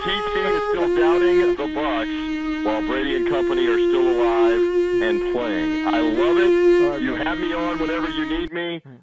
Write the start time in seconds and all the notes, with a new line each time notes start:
0.00 G#4
0.78 F4
1.58 D#4
3.08 F4
5.41 D#4
6.15 F4
6.91 D#4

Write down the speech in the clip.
TC is still doubting the Bucs, while Brady and company are still alive and playing. I love it. Right, you brother. have me on whenever you need me.